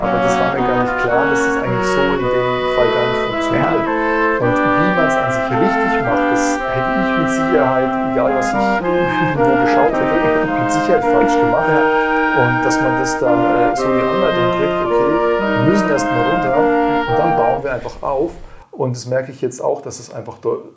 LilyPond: <<
  \new Staff \with { instrumentName = "flute" } { \time 4/4 \tempo 4 = 109 fis'2 cis''2 | dis''2 e''4 c''4 | d''4 e''4 f''2 | e''2. f''4 |
gis''4 f''4 dis''4 f''4~ | f''4 g''2. | f''4 dis''2 d''4 | dis''4 f''2 g''4 | }
  \new Staff \with { instrumentName = "oboe" } { \time 4/4 cis'4 dis'8 f'8 fis'4 ais'4 | b'2. a'4 | g'2 a'4 g'4~ | g'2. gis'8 ais'8 |
c''4 ais'8 gis'8 g'4 c''4 | ais'1~ | ais'4 c''2 ais'4~ | ais'4 c''4 ais'2 | }
  \new Staff \with { instrumentName = "clarinet" } { \time 4/4 ais4 b4 cis'4 fis'4~ | fis'2 e'2 | d'4 c'2 d'4 | c'1 |
f'8 dis'8 d'4 dis'2 | d'4 dis'2. | f'4 g'4 f'2 | dis'2 d'4 ais4 | }
  \new Staff \with { instrumentName = "bassoon" } { \time 4/4 fis4 b,4 ais4 fis4 | b4 a4 gis4 a4 | b4 c'4 a4 b4 | c'2. gis8 g8 |
f4 ais4 c'8 ais8 gis4 | ais4 dis2 dis'4 | d'4 c'4 f4 ais4 | g4 gis4 ais4 dis4 | }
>>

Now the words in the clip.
Aber das war mir gar nicht klar, dass das eigentlich so in dem Fall gar nicht funktioniert. Ja. Und wie man es an sich richtig macht, das hätte ich mit Sicherheit, egal was ich wo geschaut hätte, mit Sicherheit falsch gemacht. Ja. Und dass man das dann äh, so die Anleitung kriegt, okay, wir müssen erst mal runter und dann bauen wir einfach auf. Und das merke ich jetzt auch, dass es einfach,